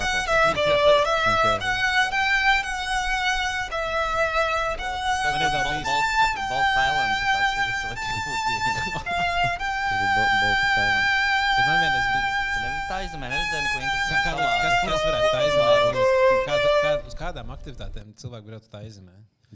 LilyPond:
\new Staff \with { instrumentName = "violin" } { \time 4/4 \tempo 4 = 113 fis''8 e''8 d''4 e''4 fis''4 | g''4 fis''2 e''4~ | e''4 fis''2 a''4 | g''2. a''4~ |
a''4 f''4 g''2~ | g''1~ | g''4 gis''4 g''4 f''4 | dis''4 d''4 c''4 d''4 | }